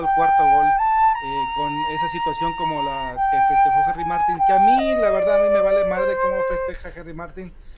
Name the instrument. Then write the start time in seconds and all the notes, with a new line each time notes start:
flute
0.00 G5
0.78 A5
1.14 A#5
3.14 G5
3.96 G#5
4.38 G5
4.78 D#5
5.18 D5
5.95 C5